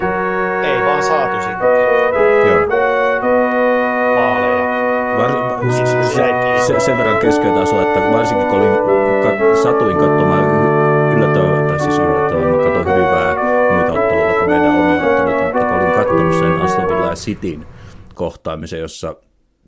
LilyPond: <<
  \new Staff \with { instrumentName = "trumpet" } { \time 4/4 \tempo 4 = 112 cis''2. dis''4 | e''4 fis''4 dis''2~ | dis''2~ dis''8 b'4 dis''8~ | dis''8 e''4 fis''2~ fis''8~ |
fis''8 e''4. d''2~ | d''2.~ d''8 e''8 | fis''4 d''4 e''4 fis''4~ | fis''8 e''8 d''4 cis''2 | }
  \new Staff \with { instrumentName = "horn" } { \time 4/4 ais'2. b'4~ | b'4 cis''4 b'2~ | b'2~ b'8 fis'4 b'8~ | b'4 a'2~ a'8 b'8~ |
b'4. a'4 fis'4.~ | fis'2 a'4 b'4 | cis''4 b'4 a'4. b'8 | cis''4 b'2 ais'4 | }
  \new Staff \with { instrumentName = "trombone" } { \time 4/4 fis'1 | gis'4 fis'2.~ | fis'2~ fis'8 dis'4 fis'8~ | fis'8 e'4 d'2~ d'8~ |
d'4. cis'4 a4.~ | a2 fis'4 g'4 | fis'2 e'4 d'4 | cis'4 fis'4 g'4 fis'8 e'8 | }
  \new Staff \with { instrumentName = "tuba" } { \time 4/4 fis2. b8 ais8 | gis4 ais4 b2~ | b2~ b8 b,4 b8~ | b8 cis'4 d'4. cis'8 b8 |
a8 g4 a4 d4.~ | d2 d'8 cis'8 b4 | ais4 b4 cis'4 d'4 | ais4 b4 e4 fis4 | }
>>